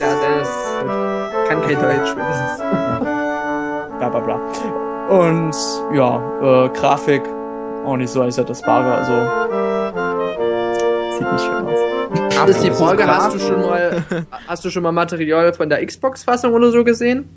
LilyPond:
<<
  \new Staff \with { instrumentName = "clarinet" } { \time 4/4 \tempo 4 = 139 d''2 e''2 | fis''4 g''4 e''4 fis''4~ | fis''4 e''2.~ | e''1~ |
e''1 | f''2 e''4 f''8 dis''8 | d''2 f''4 d''4 | c''8 ais'8 a'2 g'4 | }
  \new Staff \with { instrumentName = "horn" } { \time 4/4 a'4 b'2 c''8 b'8 | a'4 b'4 a'2~ | a'1~ | a'1~ |
a'1~ | a'4 ais'2 a'4 | f'1 | g'2 fis'4 d'4 | }
  \new Staff \with { instrumentName = "trombone" } { \time 4/4 fis'2 g'4 a'8 g'8 | fis'8 e'8 d'4 e'4 d'4~ | d'4 cis'2.~ | cis'1~ |
cis'1 | d'4. f'8 g'4 c'4 | ais2 c'4 ais8 c'8 | d'4 dis'4 d'8 c'8 ais4 | }
  \new Staff \with { instrumentName = "bassoon" } { \time 4/4 d'8 cis'8 b8 a8 g4 a4 | d'8 cis'8 b4 cis'4 d'4 | d4 a2.~ | a1~ |
a1 | d'8 c'8 ais8 a8 g4 f4 | ais,4 ais4 a4 ais4 | g4 c4 d4 g4 | }
>>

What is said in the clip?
Der Dennis Gut. kann kein Deutsch, wir wissen es. Ja. Bla bla bla. Und ja, äh, Grafik auch nicht so, als hätte das wahre, also sieht nicht schön aus. Das ist die das ist Frage, Grafik. hast du schon mal, hast du schon mal Material von der Xbox-Fassung oder so gesehen?